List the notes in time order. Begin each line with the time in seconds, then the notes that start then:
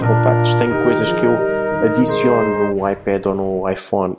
0.00 A#2 D4 F4 A#4
0.69 D#3 D#4 G4
1.03 F3 G#4
1.36 G3 A#4
1.71 D#3
2.07 G#3 C5
2.39 G#4